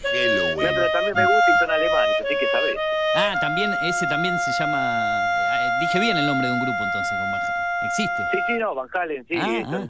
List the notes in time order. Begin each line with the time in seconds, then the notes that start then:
0.03 C#5
0.57 D#5
1.14 F5
1.67 D#5
2.22 C#5
2.75 D#5
3.32 F5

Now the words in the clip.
Halloween. No, pero también me gusta y son alemanes, así que sabés. Ah, también, ese también se llama, eh, dije bien el nombre de un grupo entonces con Van Halen. ¿Existe? Sí, sí, no, Van Halen, sí, Ah, son, ah.